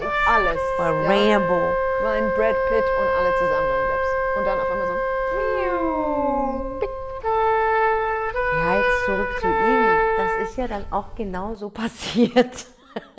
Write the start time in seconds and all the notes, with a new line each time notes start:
0.00 D5
0.54 C5
7.23 A4
8.34 B4
9.41 A4